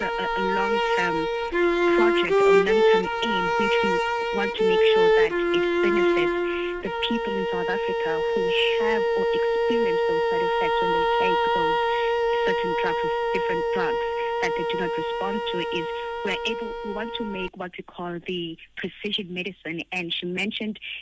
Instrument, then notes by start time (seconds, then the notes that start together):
violin
0.00 A#4
1.51 F4
2.28 G4
2.66 A4
3.03 A#4
4.57 A4
5.30 F4
6.85 A#4